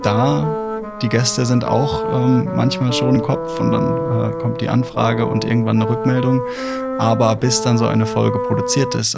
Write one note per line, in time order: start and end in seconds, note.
0.00 0.40 B3
0.40 0.81 A3
0.81 1.63 G#3
1.63 2.44 A3
2.44 2.85 F#3
2.86 3.26 D3
3.26 4.90 E3
4.92 5.74 A2
5.74 6.13 A3
6.13 6.55 B3
6.55 7.37 C4
7.42 8.20 A3
8.20 9.00 B3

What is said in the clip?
da. Die Gäste sind auch ähm, manchmal schon im Kopf und dann äh, kommt die Anfrage und irgendwann eine Rückmeldung. Aber bis dann so eine Folge produziert ist,